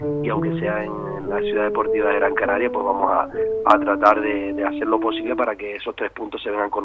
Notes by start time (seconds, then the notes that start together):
0.00 D3
0.33 E3
0.61 F#3
1.26 G#3
1.81 A3
2.43 B3
3.01 C#4
3.34 A3
3.66 D4
4.83 E4